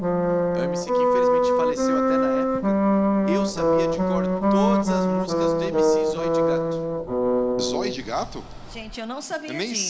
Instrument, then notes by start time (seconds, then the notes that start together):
bassoon
0.00 F3
0.85 B3
1.75 C4
2.61 G3
3.55 E3
3.96 F#3
4.40 G3
4.84 F#3
5.26 E3
5.71 D#3
6.14 E3
7.06 B2